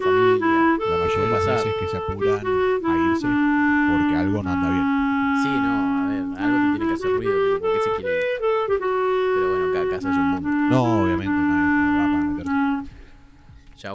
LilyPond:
\new Staff \with { instrumentName = "clarinet" } { \time 4/4 \tempo 4 = 150 fis'4 e'4 a'2~ | a'4. g'8 fis'4 e'4 | d'2. cis'4~ | cis'1 |
d'4 e'8 fis'8 g'4 a'4 | b'4 a'8. g'16 fis'2~ | fis'4 cis'4 d'4 e'4 | d'2. cis'4 | }